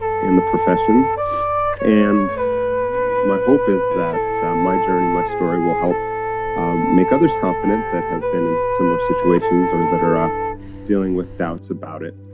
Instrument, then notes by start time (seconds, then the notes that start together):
flute
0.00 A4
1.17 D5
1.78 C#5
2.36 B4
4.12 A4
5.28 G#4
5.89 A4
8.20 B4
9.40 A4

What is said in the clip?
in the profession. And my hope is that uh, my journey, my story will help uh, make others confident that have been in similar situations or that are uh, dealing with doubts about it.